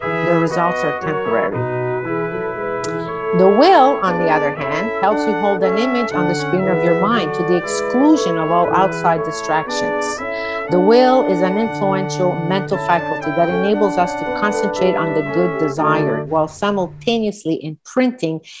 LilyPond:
<<
  \new Staff \with { instrumentName = "trumpet" } { \time 4/4 \tempo 4 = 118 e''4 dis''4 cis''4 b'4~ | b'2 cis''2 | d''4 e''4 fis''4 e''4 | fis''4 e''4 d''2 |
cis''4 b'4 cis''4 d''4 | e''4 fis''2.~ | fis''4 a''4 g''4 fis''4~ | fis''4 e''2 d''4 | }
  \new Staff \with { instrumentName = "horn" } { \time 4/4 b'2 ais'4 fis'4 | gis'8 a'8 b'8 gis'8 a'2 | gis'4 a'2.~ | a'4 gis'4 a'4 b'4~ |
b'8 a'4 gis'8 a'4 gis'4 | a'1~ | a'1 | b'2 a'8 g'8 fis'4 | }
  \new Staff \with { instrumentName = "trombone" } { \time 4/4 gis'4 fis'4. e'8 dis'4 | e'1 | d'4 e'4 d'4 cis'4 | d'8 cis'8 b4 fis'4 e'4~ |
e'2. d'4 | e'4 d'2.~ | d'4 e'8 d'8 e'8 cis'8 d'4~ | d'2 cis'4 a4 | }
  \new Staff \with { instrumentName = "tuba" } { \time 4/4 e4 b4 fis4 b,4 | e8 fis8 gis8 e8 a2 | b4 cis'4 d'4 a4 | d4 e4 fis4 gis4 |
a4 e4 a4 b4 | cis'4 d'2 d4~ | d4 cis'4. a8 d'8 cis'8 | b8 a8 g4 a4 d4 | }
>>